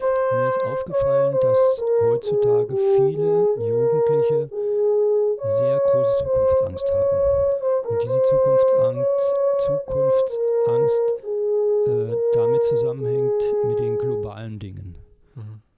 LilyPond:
\new Staff \with { instrumentName = "horn" } { \time 4/4 \tempo 4 = 134 c''2 cis''4 c''4 | ais'4 gis'4 g'4 gis'4 | ais'2 gis'2 | cis''2 c''4 cis''4~ |
cis''4 c''8 ais'8 c''2 | cis''2 c''4 ais'4~ | ais'4 gis'2 ais'4~ | ais'4 gis'2. | }